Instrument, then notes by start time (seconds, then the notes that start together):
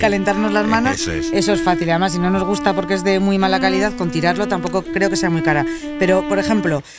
viola
0.00 D4
0.98 E4
1.89 D4
3.40 C4
3.86 B3
4.85 E4
5.81 D4